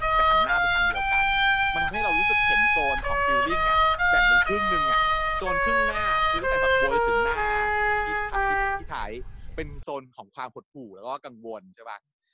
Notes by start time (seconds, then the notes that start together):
0.00 D#5
0.47 F5
0.94 G5
1.93 G#5
3.02 C#5
3.49 D#5
3.98 F5
4.45 D#5
5.45 C#5
5.93 D#5
6.42 C5
6.90 A#4
7.35 G#4
8.32 G4